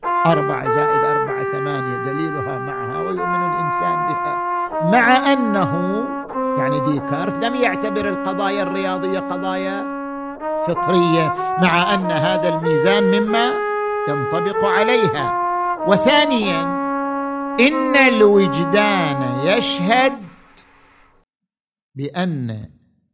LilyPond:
\new Staff \with { instrumentName = "trombone" } { \time 4/4 \tempo 4 = 95 f'8 g'8 a'4 g'2~ | g'4 f'2~ f'8 dis'8 | cis'2 c'4 cis'4~ | cis'1~ |
cis'8 dis'8 f'4 fis'8 f'8 dis'4 | ais'4 gis'2 a'4 | f'4 dis'4 cis'2 | c'4 cis'2. | }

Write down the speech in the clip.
أربعة زائد أربعة ثمانية دليلها معها ويؤمن الإنسان بها. مع أنه يعني ديكارت لم يعتبر القضايا الرياضية قضايا فطرية مع أن هذا الميزان مما ينطبق عليها. وثانيا إن الوجدان يشهد بأن